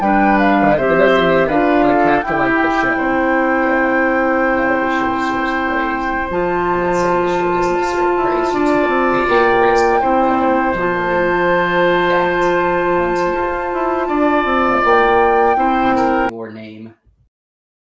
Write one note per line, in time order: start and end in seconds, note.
0.00 0.74 G3
0.00 0.75 D4
0.00 0.77 B4
0.00 0.37 G5
0.38 0.75 F5
0.75 1.49 C4
0.75 1.51 G4
0.75 1.47 C5
0.75 1.48 E5
1.47 2.23 D4
1.47 2.24 F4
1.47 1.84 B4
1.47 2.21 F5
1.87 2.24 A4
2.21 2.97 E4
2.21 6.30 E4
2.21 2.96 G4
2.21 6.28 G5
2.96 6.30 C4
2.96 8.52 C5
6.30 7.78 F3
6.30 10.01 F4
6.30 9.27 A5
7.79 8.16 F4
8.16 8.52 E4
8.52 8.87 D4
8.52 10.00 D5
8.87 9.24 C4
9.27 10.02 A#3
9.27 10.76 G5
10.00 10.74 C4
10.00 10.75 E4
10.00 14.08 C5
10.74 13.33 F3
10.74 15.56 F4
10.74 14.84 A5
13.34 13.71 F4
13.73 14.08 E4
14.08 14.44 D4
14.08 15.56 D5
14.44 14.81 C4
14.84 15.55 A#3
14.84 16.29 G5
15.55 16.29 C4
15.55 16.29 E4
15.55 15.95 C5
15.96 16.29 A#4